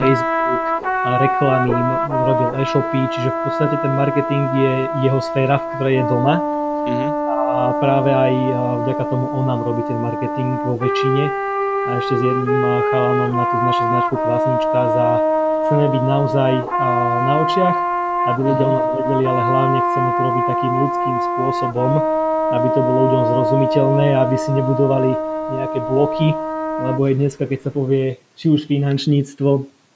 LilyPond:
\new Staff \with { instrumentName = "trombone" } { \time 4/4 \tempo 4 = 71 e'4 fis'4 e'8 dis'8 e'4~ | e'2. d'4~ | d'1~ | d'8. g'2 gis'4 f'16~ |
f'8. dis'2. f'16~ | f'4.~ f'16 dis'4 f'4~ f'16~ | f'4.~ f'16 dis'2~ dis'16~ | dis'1 | }